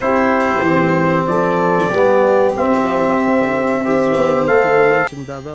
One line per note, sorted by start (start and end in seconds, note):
0.00 0.61 C4
0.00 0.64 E4
0.00 1.29 G4
0.00 1.26 C5
0.61 1.24 E3
0.61 1.93 C4
1.26 1.90 F3
1.26 1.90 A4
1.26 2.54 D5
1.90 2.54 G3
1.90 2.56 B3
1.90 3.81 G4
2.56 4.16 C4
2.56 3.84 C4
2.56 4.46 E5
3.83 4.48 G4
3.83 5.07 C5
4.17 4.47 B3
4.46 5.07 A3
4.46 5.07 A4
4.46 5.07 F5